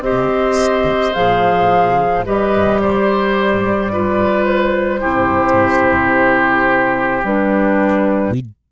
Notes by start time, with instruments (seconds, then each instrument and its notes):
0.00 bassoon C4, clarinet G4, oboe C5, flute D#5
1.13 bassoon F3, clarinet G#4, flute F5
2.25 bassoon G3, clarinet G4, oboe B4, flute D#5
2.81 oboe C5, flute D5
3.91 clarinet F4, oboe B4
4.45 flute C5
5.00 bassoon C3, clarinet E4, oboe G4
7.23 bassoon G3, clarinet D4, flute B4